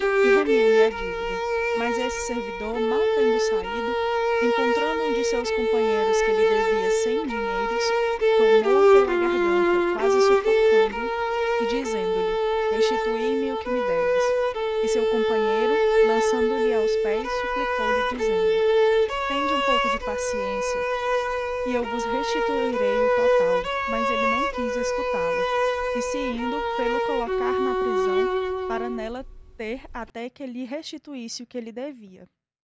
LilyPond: \new Staff \with { instrumentName = "violin" } { \time 4/4 \tempo 4 = 66 g'8 a'8 ais'2 a'4 | ais'2 a'2 | ais'4 a'8 g'8 f'4 g'8 a'8 | ais'4 a'2 b'4 |
a'2. b'4 | a'4 cis''4 b'2 | ais'4 b'4 cis''4 b'4~ | b'4 ais'4 fis'2 | }